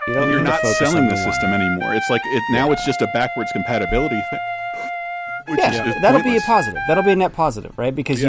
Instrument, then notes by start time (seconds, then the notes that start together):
trumpet
0.00 D5
0.46 D#5
0.90 F5
1.79 G5
2.22 A#5
2.68 F5
5.45 G#5
6.74 G5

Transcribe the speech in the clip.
You don't and you're need to not focus selling on the, the one. system anymore. It's like it now. It's just a backwards compatibility thing. Which yeah, is, is that'll be a positive. That'll be a net positive, right? Because Yeah.